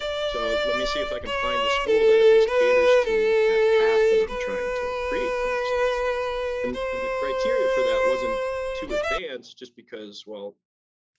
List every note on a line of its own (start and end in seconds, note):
0.00 1.22 D5
1.26 1.86 C#5
1.86 2.47 A4
2.47 3.04 B4
3.04 4.27 A4
4.27 6.72 B4
6.73 8.87 C5
8.90 9.03 D5
9.03 9.18 E5